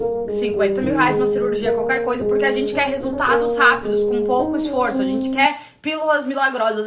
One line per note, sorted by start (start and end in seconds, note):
0.00 0.27 A#3
0.27 0.54 G#3
0.54 0.82 G3
0.83 1.07 D#3
1.07 1.61 G#3
1.63 2.18 A#3
2.20 2.72 G#3
2.72 3.00 C#4
3.02 3.12 C4
3.12 3.26 C#4
3.27 3.81 A#3
3.83 4.38 G#3
4.38 4.64 D#4
4.64 4.91 C#4
4.91 5.46 C4